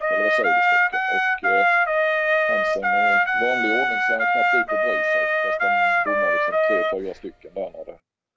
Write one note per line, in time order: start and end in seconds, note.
0.00 0.43 D#5
0.43 0.89 F5
0.92 1.38 F#5
1.43 1.86 F5
1.86 2.79 D#5
2.82 3.26 F5
3.26 4.19 F#5
4.19 4.65 F5
4.67 5.59 D#5
5.59 6.05 F5
6.05 6.51 D5
6.51 6.97 D#5